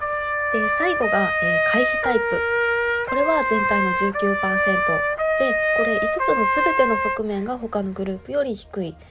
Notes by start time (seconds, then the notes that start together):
0.00 D5
1.01 D#5
2.03 A#4
3.08 C5
4.13 D5
5.18 D#5
6.19 C5